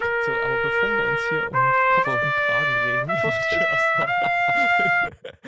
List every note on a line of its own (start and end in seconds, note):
0.00 1.52 A#4
1.53 2.03 C5
2.03 3.05 D5
3.07 4.07 E5
4.07 5.08 F5